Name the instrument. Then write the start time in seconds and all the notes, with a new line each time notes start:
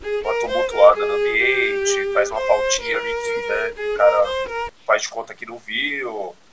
violin
0.03 G#4
0.24 A#4
0.47 C5
0.69 A#4
0.94 G#4
1.39 G4
2.35 C5
2.78 A#4
3.76 G#4
3.98 A#4
4.23 C5
4.47 A#4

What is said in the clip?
uma tumultuada no ambiente, faz uma faltinha ali que, né, que o cara faz de conta que não viu.